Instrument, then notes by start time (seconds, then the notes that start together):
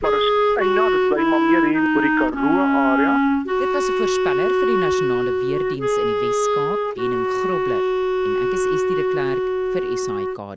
clarinet
0.02 G#4
0.58 F#4
1.15 E4
1.73 D#4
2.32 C#4
3.45 F#4
5.78 G#4
6.95 F#4